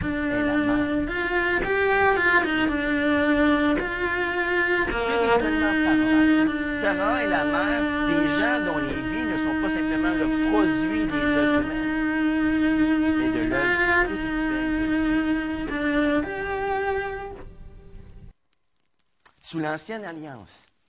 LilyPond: \new Staff \with { instrumentName = "cello" } { \time 4/4 \tempo 4 = 111 d'2 f'4 g'4 | f'8 dis'8 d'2 f'4~ | f'4 ais4 dis'2 | d'1~ |
d'8 dis'2.~ dis'8~ | dis'8 d'4 dis'2~ dis'8~ | dis'4 f'4 dis'2~ | dis'4 d'4 g'2 | }